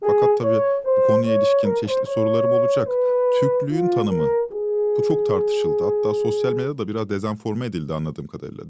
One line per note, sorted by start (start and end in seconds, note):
0.01 0.40 G#4
0.40 0.81 C#5
0.84 1.24 C5
1.24 1.63 C#5
1.63 1.84 A#4
1.87 2.05 C5
2.05 2.86 C#5
2.86 3.67 B4
3.70 4.08 F4
4.08 4.49 A#4
4.51 6.72 G#4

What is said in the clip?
Fakat tabii bu konuya ilişkin çeşitli sorularım olacak. Türklüğün tanımı bu çok tartışıldı. Hatta sosyal medyada da biraz dezenforme edildi anladığım kadarıyla.